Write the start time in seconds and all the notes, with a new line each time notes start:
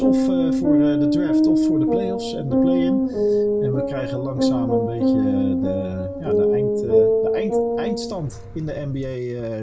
0.00 C4
0.63 D4
1.24 D#4
1.87 A#3
2.50 C4
3.13 G#3
3.73 C#4
4.37 C4
4.68 A#3
4.99 C4
5.61 C#4
6.25 G#3
6.88 A3
7.49 A#3